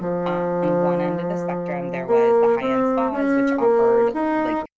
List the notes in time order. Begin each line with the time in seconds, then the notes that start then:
0.00 F3
2.07 A#3
2.60 C4
3.11 C#4
3.59 A#3
4.13 D#4